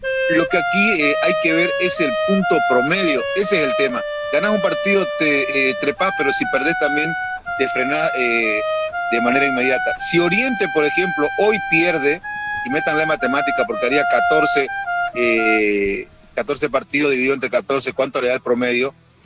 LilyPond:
\new Staff \with { instrumentName = "clarinet" } { \time 4/4 \tempo 4 = 123 c''4 f''4 dis''4 cis''4 | dis''4 f''4 dis''8 cis''8 dis''4 | d''1~ | d''16 g''4 fis''2 f''8.~ |
f''4~ f''16 dis''4 f''4. fis''16~ | fis''8 g''2.~ g''8~ | g''4 gis''4 g''4 f''4 | dis''8 f''4. g''8 f''8 dis''8 f''8 | }